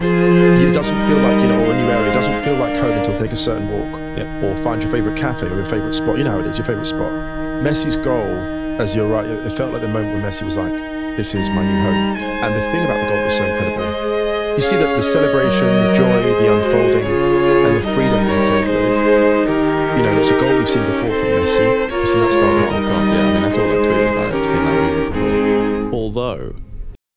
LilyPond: <<
  \new Staff \with { instrumentName = "violin" } { \time 4/4 \tempo 4 = 74 c''4 dis''4 f''2 | g''1~ | g''1~ | g''2 ais''4 gis''4~ |
gis''4 dis''4 f''8 dis''4.~ | dis''4 cis''4 dis''8 cis''8 c''4 | ais'2 c''4 cis''4 | dis''4 c''4 ais'4 gis'4 | }
  \new Staff \with { instrumentName = "violin" } { \time 4/4 gis'4 ais'4 c''4 ais'4~ | ais'1~ | ais'1~ | ais'2. c''4~ |
c''2 cis''2 | c''4 gis'4 ais'4 gis'4 | g'2 a'4 ais'4~ | ais'4 gis'4 g'4 dis'4 | }
  \new Staff \with { instrumentName = "viola" } { \time 4/4 f'4 dis'2 d'4 | dis'1~ | dis'1~ | dis'1~ |
dis'4 gis'2 ais'4 | gis'8 fis'8 f'4 dis'2~ | dis'2. f'4 | dis'2 cis'4 c'4 | }
  \new Staff \with { instrumentName = "cello" } { \time 4/4 f4 g4 gis4 ais4 | dis1~ | dis1 | dis'2 g4 gis4~ |
gis2 cis'4 fis4 | gis4 cis4 g4 gis4 | dis4 dis'8 cis'8 c'4 ais8 gis8 | g4 gis4 dis4 gis,4 | }
>>